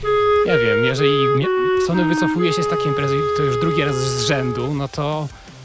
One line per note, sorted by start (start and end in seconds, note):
0.02 0.46 G#4
0.46 0.93 A#4
0.95 1.41 G#4
1.41 1.87 F#4
1.90 2.36 D#4
2.36 4.70 G#4